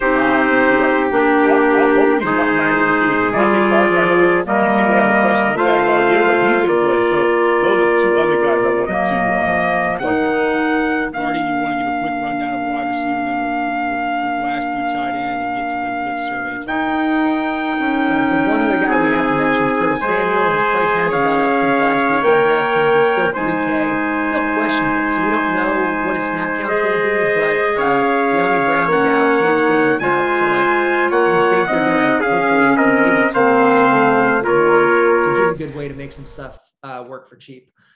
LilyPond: <<
  \new Staff \with { instrumentName = "trumpet" } { \time 4/4 \tempo 4 = 54 c''4 g'4 c''4 d''4 | dis''4 f''4 d''2 | dis''4 fis''4 f''2~ | f''2. g''4~ |
g''4 gis''2 f''4 | g''4 gis''2. | dis''4 f''4 fis''4 gis''4 | fis''4 f''8 dis''8 f''4 cis''4 | }
  \new Staff \with { instrumentName = "trumpet" } { \time 4/4 g'2 gis'2 | ais'4 c''4 ais'2~ | ais'1~ | ais'1~ |
ais'4 gis'4 c''4 cis''4~ | cis''4 c''2.~ | c''4 cis''2 c''4 | cis''8 dis''8 gis'8 ais'8 c''4 ais'4 | }
  \new Staff \with { instrumentName = "clarinet" } { \time 4/4 dis'4 d'4 dis'4 f'4 | ais4 f'2. | ais4 dis'4 d'2~ | d'2. dis'4~ |
dis'2 gis'2 | ais'4 dis'2. | gis'2 cis'8 dis'8 f'4~ | f'8 dis'8 cis'4 c'4 f'4 | }
  \new Staff \with { instrumentName = "bassoon" } { \time 4/4 c'4 ais4 gis4 g8 f8 | g4 a4 ais2 | fis8 f8 dis4 ais2~ | ais2. dis'4 |
cis'4 c'4 gis4 cis'4 | ais4 gis2.~ | gis4 cis'4 ais4 gis4 | ais8 c'8 cis'8 c'8 ais8 a8 ais4 | }
>>